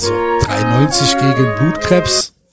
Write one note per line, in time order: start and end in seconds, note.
0.00 0.44 A#3
0.00 0.46 F4
0.00 0.46 C#5
0.00 0.46 A#5
0.46 0.91 C4
0.46 0.91 D#4
0.46 0.88 D#5
0.46 0.91 G#5
0.88 1.35 C#4
0.88 1.12 F4
0.88 1.77 C#5
0.88 1.34 F5
1.12 1.33 F#4
1.33 2.21 G#3
1.33 1.54 G#4
1.33 2.21 D#5
1.54 1.76 D#4
1.77 2.02 G#4
1.77 2.21 C5
2.03 2.21 F#4